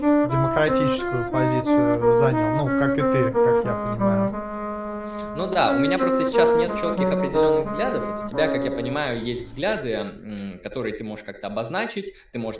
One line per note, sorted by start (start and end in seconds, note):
0.00 0.28 D4
0.28 0.62 E4
0.66 0.97 C4
0.97 1.31 F4
1.31 1.64 D#4
1.64 1.98 D4
2.00 2.30 A#3
2.30 2.64 D#4
2.64 2.97 C#4
2.98 3.31 C4
3.33 3.63 A#3
3.63 3.96 G#3
3.98 4.31 G3
4.31 5.63 G#3
5.63 5.96 C#4
5.98 6.31 C4
6.32 6.65 A#3
6.67 6.96 G#3
6.96 7.29 F#3
7.32 7.63 D#3
7.63 8.30 G#3
8.32 8.98 C#3